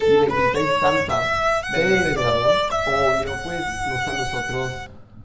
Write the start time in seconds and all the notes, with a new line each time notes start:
0.00 A4
0.29 B4
0.55 C#5
1.09 E5
1.62 F#5
2.15 D5
2.71 E5
3.27 F#5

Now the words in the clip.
Y bendita y santa. Bendita pero, y santa. obvio, pues, no sé, nosotros